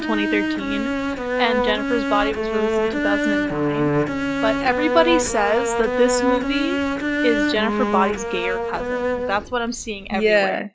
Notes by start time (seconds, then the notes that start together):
0.00 D#4
0.59 C#4
1.17 B3
1.75 C#4
2.34 A3
2.92 D4
3.50 D3
4.07 C#4
4.68 B3
5.26 A#3
5.84 B3
6.41 C#4
7.00 D4
7.55 G#3
8.14 A#3
8.76 B3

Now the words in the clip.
2013, and Jennifer's Body was released in 2009. But everybody says that this movie is Jennifer Body's gayer cousin. Like that's what I'm seeing everywhere.